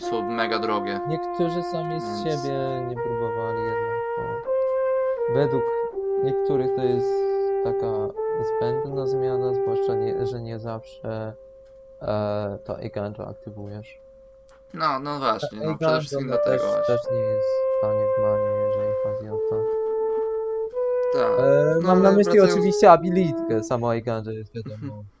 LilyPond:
\new Staff \with { instrumentName = "horn" } { \time 4/4 \tempo 4 = 81 f'1 | ais'2 c''4 ais'4 | g'2. a'4 | g'2 c''2~ |
c''1~ | c''2 d''4 c''4~ | c''2 a'2 | b'4. a'8 gis'4 e'4 | }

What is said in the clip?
są mega drogie. niektórzy sami z Więc- siebie nie próbowali jednak, bo według niektórych to jest taka zbędna zmiana, zwłaszcza nie, że nie zawsze e, to Eiganjo aktywujesz. No, no właśnie, no Eiganjo, przede wszystkim no, dlatego też, właśnie. też nie jest tanie w manie, jeżeli chodzi o to. Tak, E, No, mam na myśli wracając- oczywiście abilitkę, samo Eiganjo jest wiadomo,